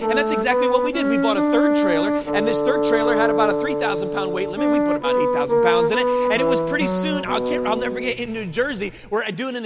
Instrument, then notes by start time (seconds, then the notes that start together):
bassoon
0.00 A3
0.46 B3
0.92 C#4
1.34 D4
2.24 D3
4.55 D4
5.00 B3
5.48 A#3
5.90 B3
6.34 E3
6.78 F#3
7.24 B2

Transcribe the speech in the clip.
And that's exactly what we did. We bought a third trailer, and this third trailer had about a 3,000 pound weight limit. We put about 8,000 pounds in it. And it was pretty soon, I'll, I'll never forget, in New Jersey, we're doing an